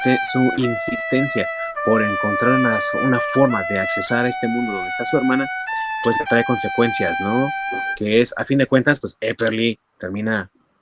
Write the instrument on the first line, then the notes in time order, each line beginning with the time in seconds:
trumpet
0.00 G5
0.28 F#5
0.62 E5
1.75 D5
3.49 E5
4.08 F#5
5.66 A5
6.25 G5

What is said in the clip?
su insistencia por encontrar una, una, forma de accesar a este mundo donde está su hermana, pues le trae consecuencias, ¿no? Que es, a fin de cuentas, pues Epperly termina